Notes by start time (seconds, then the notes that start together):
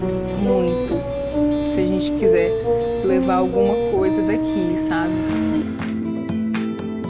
0.00 F#3
0.45 B3
0.90 C#4
1.32 D4
2.20 A3
2.64 A#3
3.07 C4
3.52 A#3
3.96 D#4